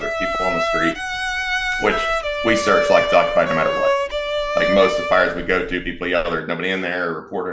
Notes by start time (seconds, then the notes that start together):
0.00 E5
0.94 F#5
1.91 E5
2.22 D5
3.46 C#5
4.10 D5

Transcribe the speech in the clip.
There's people on the street, which we search like it's occupied no matter what. Like most of the fires we go to, people yell there's nobody in there, reporter